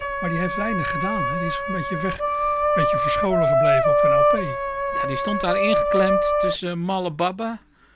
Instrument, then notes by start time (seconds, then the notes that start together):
flute
0.00 C#5
2.18 D5
3.29 E5
3.83 D5
4.36 C#5
5.45 D5